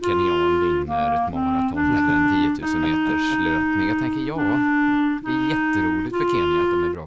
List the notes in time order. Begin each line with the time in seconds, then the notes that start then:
0.00 F4
0.86 A#3
1.32 C4
1.73 D4
2.59 D#4
4.33 D4
5.21 D#4
6.09 F4